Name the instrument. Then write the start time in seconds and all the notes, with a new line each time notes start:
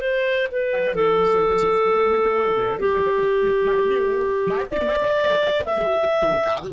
clarinet
0.00 C5
0.51 B4
0.95 A4
2.79 G4
4.70 D5
5.65 E5